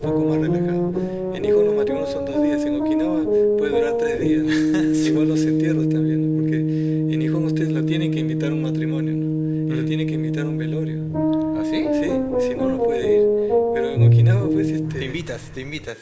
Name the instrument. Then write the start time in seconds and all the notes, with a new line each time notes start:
tuba
0.03 D#3
0.47 F3
0.94 F#3
1.42 G#3
1.87 C#4
2.33 D4
2.79 D#4
3.24 G#3
3.72 A#3
4.20 D#3
11.14 D#4
11.84 D4
12.07 C4
12.32 B3
12.58 C4
12.78 A#3
13.02 G#3
13.49 A#3
13.95 A#2
14.40 D#3